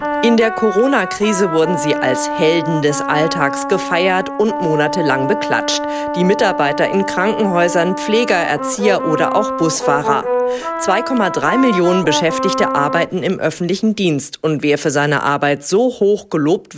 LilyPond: \new Staff \with { instrumentName = "trombone" } { \time 4/4 \tempo 4 = 147 d'4 fis'2 e'4 | d'2. cis'4~ | cis'2. d'4~ | d'1~ |
d'1~ | d'4 c'8 b8 c'2 | b8 a8 b4 e'2 | f'4 e'8 d'8 c'2 | }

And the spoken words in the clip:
In der Corona-Krise wurden sie als Helden des Alltags gefeiert und monatelang beklatscht. Die Mitarbeiter in Krankenhäusern, Pfleger, Erzieher oder auch Busfahrer. 2,3 Millionen Beschäftigte arbeiten im öffentlichen Dienst und wer für seine Arbeit so hoch gelobt